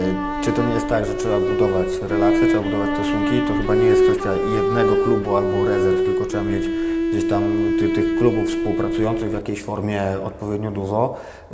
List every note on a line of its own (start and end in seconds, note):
0.00 1.02 D4
1.02 2.07 F#4
2.09 2.61 E4
2.63 3.64 D4
3.64 4.16 F#4
4.19 5.23 G4
5.25 6.29 F#4
6.30 9.41 E4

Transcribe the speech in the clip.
Czy to nie jest tak, że trzeba budować relacje, trzeba budować stosunki? To chyba nie jest kwestia jednego klubu albo rezerw, tylko trzeba mieć gdzieś tam ty, tych klubów współpracujących w jakiejś formie odpowiednio dużo.